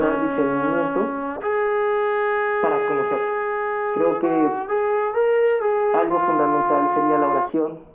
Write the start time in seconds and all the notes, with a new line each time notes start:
0.00 C#4
1.41 G#4
4.22 F#4
4.68 G#4
5.14 A#4
5.60 G#4
6.09 F4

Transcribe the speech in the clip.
dar discernimiento para conocerlo. Creo que algo fundamental sería la oración,